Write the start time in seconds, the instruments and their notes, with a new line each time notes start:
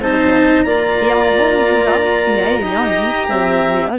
0.00 bassoon C4, cello D#4, clarinet C5 A5
0.61 bassoon A#3, cello F4, clarinet D5 A#5
2.61 bassoon D#4, cello G4, clarinet D#5
3.28 bassoon C4, clarinet E5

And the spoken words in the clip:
le revoir. Et en bon goujat qu'il est, eh bien, Luis ne lui a